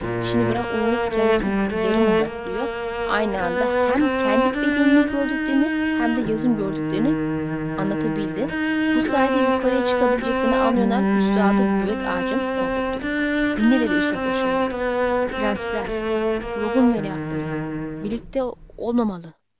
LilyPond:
\new Staff \with { instrumentName = "cello" } { \time 4/4 \tempo 4 = 106 ais,4 ais4 a8 g8 a4 | ais2 b4 c'4 | d'4 dis'2 dis4~ | dis2. dis'4 |
c'4 b4 c'4 g4~ | g4 c'2 d'4 | dis'8 d'8 c'4 b4 c'8 ais8 | a4 ais4 dis2 | }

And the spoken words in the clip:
şimdi Bran uyanık iken yazı yarım borkluyor. Aynı anda hem kendi bedenini gördüklerini hem de yazın gördüklerini anlatabildi. Bu sayede yukarıya çıkabileceklerini anlıyorlar. Üstadı büvet ağacın orada buluyorlar. Dinle dedi Üstad Oşa'ya. Prensler, Rob'un veliahtları. Birlikte olmamalı.